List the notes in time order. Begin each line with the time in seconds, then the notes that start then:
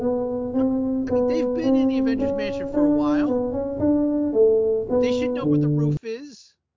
0.00 B3
0.53 C4
1.09 B3
1.62 C4
2.18 C#4
2.73 D4
3.27 B3
3.52 C#4
3.79 D4
4.33 A3
4.89 B3
5.42 D3